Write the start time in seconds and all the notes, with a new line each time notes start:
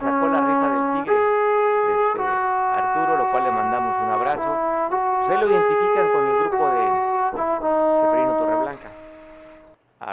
0.00 C#4
1.07 G#4
2.17 F#4
4.37 E4
4.90 F#4
5.45 G#4
6.51 F#4
7.36 E4
7.61 D#4